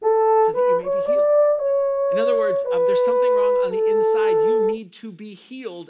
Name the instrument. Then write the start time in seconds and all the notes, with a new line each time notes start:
horn
0.01 A4
0.53 B4
0.83 C#5
1.05 D5
1.59 C#5
2.65 B4
3.70 A4